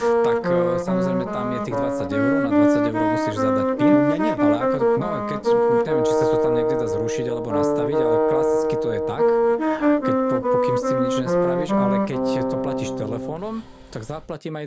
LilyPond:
\new Staff \with { instrumentName = "bassoon" } { \time 4/4 \tempo 4 = 144 ais4 f4 fis4 gis4 | cis4 cis'4 d'4 dis'4 | c'4 d'4 dis'8 d'8 c'8 ais8 | gis4 ais4 dis2~ |
dis2 d4 dis4~ | dis2 ais4 dis'8 d'8 | c'4 b4 c'4 f4 | g4 c2. | }